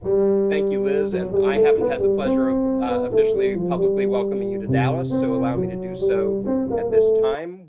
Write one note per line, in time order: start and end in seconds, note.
0.03 1.11 G3
1.11 1.32 F#3
1.32 1.54 G3
1.54 1.76 A3
1.80 1.98 B3
1.98 2.21 G3
2.24 2.88 C4
2.88 3.10 B3
3.12 3.34 A3
3.34 3.54 G3
3.54 3.77 F3
3.77 4.65 G3
4.67 5.10 C3
5.10 5.54 C4
5.55 6.00 F#3
6.00 6.44 G3
6.45 6.68 C4
6.70 6.90 A#3
6.90 7.34 A3